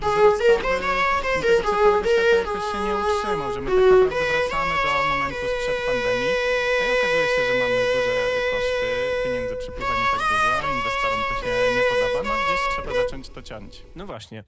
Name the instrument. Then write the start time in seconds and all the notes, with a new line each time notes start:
viola
0.01 G#4
0.39 A#4
0.63 C5
0.81 C#5
1.22 C5
1.42 A#4
1.63 G#4
2.04 A#4
2.44 G#4
3.67 F#4
4.10 B4
4.50 C#5
5.30 B4
9.81 C#5
10.19 D#5
10.62 C#5
11.41 B4
12.24 C#5
12.90 B4